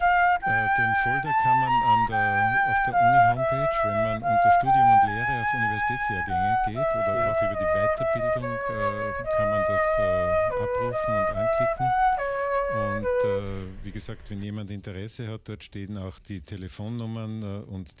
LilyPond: \new Staff \with { instrumentName = "flute" } { \time 4/4 \tempo 4 = 143 f''4 g''2 a''4 | ais''4 g''2 f''4 | e''2 f''4 g''4 | gis''2. fis''4 |
e''2 dis''4 e''8 dis''8 | cis''2 dis''2~ | dis''4 b'4 dis''4 e''4 | fis''4 cis''2 b'4 | }